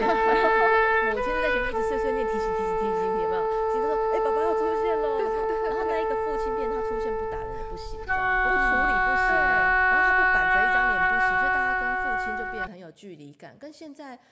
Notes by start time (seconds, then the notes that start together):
0.00 A4
1.15 B4
1.73 A4
8.07 F#4